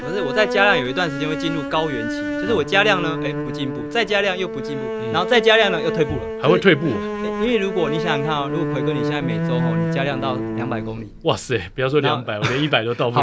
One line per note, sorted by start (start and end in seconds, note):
0.00 0.85 B3
0.85 1.71 C#4
1.74 2.59 D4
2.59 4.07 D3
4.07 6.63 A3
6.63 7.48 G#3
7.49 8.35 A3
8.36 9.19 D3
9.19 10.05 E3
10.09 10.94 A2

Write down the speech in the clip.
可是我再加量有一段时间会进入高原期，就是我加量呢，哎，不进步，再加量又不进步，然后再加量呢又退步了，还会退步。哎，因为如果你想想看哦，如果奎哥你现在每周哦，你加量到两百公里，哇塞，不要说两百，我连一百都到不了。